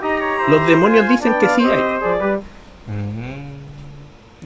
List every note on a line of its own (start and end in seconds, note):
0.00 0.41 D#4
0.00 0.80 G4
0.00 0.20 D#5
0.00 0.82 A#5
0.20 0.38 C#5
0.38 0.81 E4
0.38 1.18 C5
0.82 1.19 F4
0.82 1.22 F4
0.82 1.22 G#5
1.19 1.61 B3
1.19 1.59 D4
1.19 1.58 D5
1.19 1.41 G5
1.41 1.61 F5
1.58 2.01 C4
1.58 2.01 G4
1.58 2.18 C5
1.58 2.00 D#5
2.00 2.20 F3
2.00 2.20 G#4
2.00 2.40 D5
2.19 2.40 G3
2.19 2.40 G4
2.19 2.39 B4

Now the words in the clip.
Los demonios dicen que sí hay. Mm.